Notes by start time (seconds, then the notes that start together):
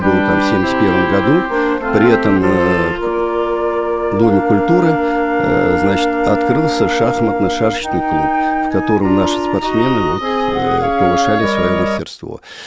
0.00 G3 D4 G4 B4
0.59 C3 E4 C5
1.21 C4
1.48 A#3 D4
1.79 A3 C4 F4
2.10 G4
2.39 F3 F4 A4
2.99 A#3 A#4 D5
4.21 D4 F5
7.80 D#4 G5
8.69 G#5
9.00 D4 F4 A#5
9.60 D#4 F#4 D#5
10.19 C4 G#4 G#5
10.53 F#5
10.78 C#4 C#5 F5
11.39 G3 A#4 D#5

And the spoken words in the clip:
было там в 1971 году, при этом э, Доме культуры, э, значит, открылся шахматно-шашечный клуб, в котором наши спортсмены вот э, повышали свое мастерство.